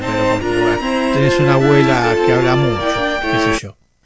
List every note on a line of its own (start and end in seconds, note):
0.00 0.40 C4
0.00 0.40 D#4
0.00 0.41 C5
0.00 0.41 A5
0.41 0.81 D4
0.41 0.80 F4
0.41 0.81 A#4
0.41 1.21 A#5
0.80 1.20 C4
0.80 1.21 E4
0.80 1.60 C5
1.21 1.61 F4
1.21 1.41 F4
1.21 2.79 A5
1.42 1.60 E4
1.60 1.80 D4
1.60 1.98 E4
1.60 2.00 E5
1.81 2.01 C#4
1.98 2.17 D4
1.98 2.78 F4
1.98 2.41 A4
2.17 2.37 C4
2.41 3.21 A#3
2.41 3.21 D5
2.79 2.98 E4
2.79 3.58 G5
2.98 3.18 D4
3.22 3.58 A3
3.22 3.58 E4
3.22 3.58 C#5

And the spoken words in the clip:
Pero porque, bueno, tenés una abuela que habla mucho, qué sé yo.